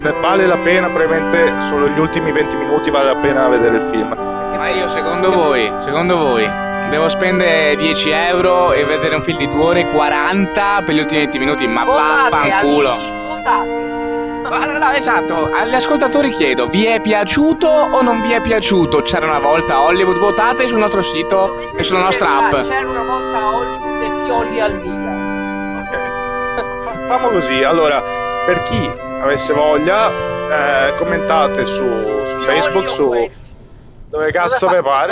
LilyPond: <<
  \new Staff \with { instrumentName = "violin" } { \time 4/4 \tempo 4 = 58 c''4 b'8 a'2~ a'8 | g'2 d''2 | dis''4 f''4 g''2 | f''2 g''2~ |
g''4 a''4 ais''2~ | ais''2 a''2 | g''2 e''4 f''4 | e''4 d''2 e''4 | }
  \new Staff \with { instrumentName = "oboe" } { \time 4/4 g'2. fis'4 | d'2 g'4 b'4 | c''4 ais'2 c''4~ | c''4 ais'2.~ |
ais'4 c''4 d''2~ | d''4 ais'4 dis''4 d''8 c''8 | b'4 d''4 c''4 d''4 | c''2 b'4 c''4 | }
  \new Staff \with { instrumentName = "clarinet" } { \time 4/4 e'4 d'4 e'4 d'8 c'8 | b2. g'4~ | g'4 f'4 dis'2~ | dis'4 d'4 dis'2~ |
dis'2 f'2~ | f'4 g'2 fis'4 | d'4 g'2.~ | g'4 a'4 g'2 | }
  \new Staff \with { instrumentName = "bassoon" } { \time 4/4 e8 fis8 g4 c4 d4 | g,2 g2 | c'4 d'4 dis'8 d'8 c'8 ais8 | gis4 ais4 dis2 |
dis'4 c'4 ais2~ | ais4 dis'8 d'8 c'4 d'4 | g4 b4 c'4 b4 | c'4 f4 g4 c4 | }
>>